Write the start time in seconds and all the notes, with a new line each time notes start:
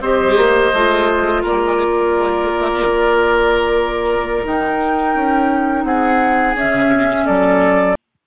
0.00 C4 G4 C5 D#5
0.36 A#3
0.73 A3 F4
1.42 A#3 A#4 D5
4.44 D#4 G5
5.15 C#4
5.84 C4 G#4 F#5
6.54 C#4 E5
7.25 F#3 A4 D5